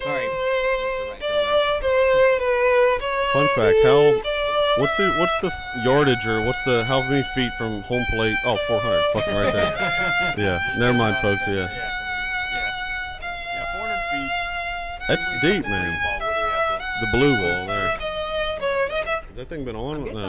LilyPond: \new Staff \with { instrumentName = "violin" } { \time 4/4 \tempo 4 = 100 c''2 d''4 c''4 | b'4 cis''4 a'4 d''4 | e''4 fis''2.~ | fis''4~ fis''16 g''4 d''4 dis''8.~ |
dis''16 f''4 g''2 fis''8.~ | fis''2 f''2~ | f''4 fis''4 gis''4 e''4 | fis''4. e''8 dis''4 cis''8 dis''16 e''16 | }